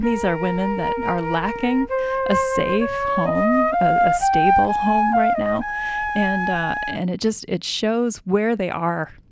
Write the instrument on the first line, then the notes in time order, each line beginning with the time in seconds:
flute
0.02 A#4
1.88 C5
2.79 C#5
3.25 D#5
3.72 F5
4.19 G5
4.66 G#5
5.12 F5
5.35 D#5
5.60 G#5